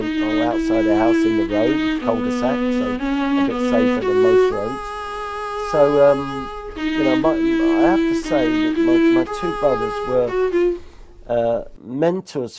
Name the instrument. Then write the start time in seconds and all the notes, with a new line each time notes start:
viola
0.00 D#4
0.50 E4
1.49 D#4
2.00 B3
2.99 C#4
3.50 B3
4.02 F#4
4.51 G#4
6.76 D#4
7.23 E4
8.24 D#4
8.75 E4
9.26 G#4
10.28 F#4
10.51 F4